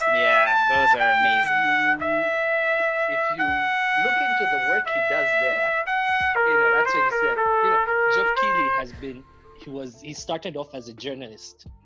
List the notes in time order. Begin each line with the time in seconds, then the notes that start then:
0.00 E5
0.46 A5
0.99 G5
1.45 F#5
2.00 E5
3.38 F#5
4.85 E5
5.86 F#5
6.35 A#4
6.85 C5
7.11 A#4
7.36 A4
7.86 A#4
8.35 C5